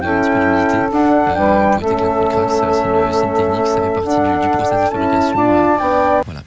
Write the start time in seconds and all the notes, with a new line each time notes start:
0.00 C#4 E4 A4 G5
0.91 D4 F#5
1.34 G3 B4 G5
1.80 A3 C#4 A4 E5
4.02 D4 F#5
4.69 G5
4.90 C#4 E4 A5
5.33 D4 F4 D5
5.78 B3 D4 G5